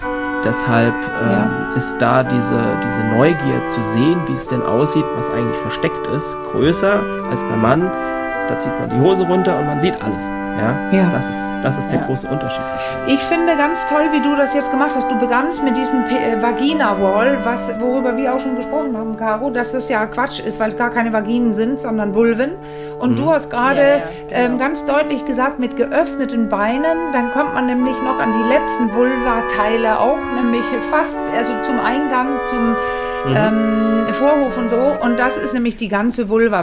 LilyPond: <<
  \new Staff \with { instrumentName = "flute" } { \time 4/4 \tempo 4 = 54 b'4 fis'4 b'4 cis''4 | d''2. e''4 | fis''4 g''2 e''4 | a''4 g''4 fis''4 e''4~ |
e''4 fis''2.~ | fis''1 | gis''4 a''4 gis''2 | fis''2 e''4 dis''4 | }
  \new Staff \with { instrumentName = "oboe" } { \time 4/4 fis'2 g'2 | a'2 b'8 a'8 g'4 | a'4 b'2 g'4~ | g'2 a'4 b'4 |
a'1~ | a'1 | b'4 cis''4 d''4 cis''4 | a'4 d''4 cis''4. c''8 | }
  \new Staff \with { instrumentName = "clarinet" } { \time 4/4 d'4 cis'4 d'4 e'4 | fis'2 g'8 f'8 e'8 d'8 | c'4 d'2 c'4~ | c'4 d'2. |
cis'4 d'2.~ | d'1~ | d'4 e'4 fis'4 f'4 | fis'4 gis'2 a'8 gis'8 | }
  \new Staff \with { instrumentName = "bassoon" } { \time 4/4 b4 a4 g4 e4 | d2 g4 c'8 b8 | a4 g2 c4 | c'4 b4 a4 g4 |
a4 d2.~ | d2 d'4 cis'4 | b4 a4 b4 cis'8 d'8~ | d'4 b4 cis'4 fis8 gis8 | }
>>